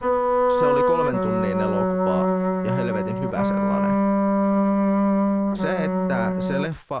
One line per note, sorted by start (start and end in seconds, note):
0.01 1.11 B3
1.11 3.33 F#3
3.34 5.57 G3
5.57 6.67 F#3